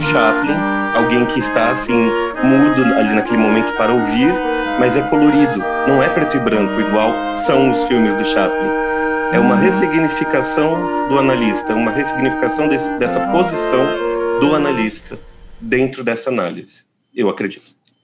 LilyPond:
<<
  \new Staff \with { instrumentName = "flute" } { \time 4/4 \tempo 4 = 129 ais'2. c''4 | cis''4 dis''4 f''8 fis''8 gis''4 | fis''2 f''2 | dis''2. f''4~ |
f''4 g''2.~ | g''2. ais''4~ | ais''8 gis''8 g''2. | f''4 dis''4 cis''4 c''4 | }
  \new Staff \with { instrumentName = "oboe" } { \time 4/4 f'4 g'2 gis'4 | ais'4 gis'2 ais'4~ | ais'4 b'2 ais'8 gis'8 | g'2 ais'4 c''4 |
ais'1~ | ais'1~ | ais'1 | a'8 ais'8 c''4. ais'4 a'8 | }
  \new Staff \with { instrumentName = "clarinet" } { \time 4/4 d'2 dis'2 | f'4 dis'4 cis'8 dis'8 f'4 | dis'8 d'8 dis'2 d'4 | ais2 dis'2 |
d'4 dis'2.~ | dis'2. f'8. dis'16 | f'4 dis'2~ dis'8 d'8 | c'4 f'2. | }
  \new Staff \with { instrumentName = "bassoon" } { \time 4/4 ais4 g4 dis4 gis4 | ais4 c'4 cis'4 d'4 | dis'4 b8 ais8 gis4 ais4 | dis2 g4 gis4 |
ais4 dis2.~ | dis2 dis'4 d'4~ | d'4 dis'2 dis4 | f8 g8 a4 ais4 f4 | }
>>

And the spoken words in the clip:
Chaplin alguém que está assim mudo ali naquele momento para ouvir, mas é colorido, não é preto e branco igual são os filmes do Chaplin. É uma uhum. ressignificação do analista, uma ressignificação desse, dessa posição do analista dentro dessa análise, eu acredito.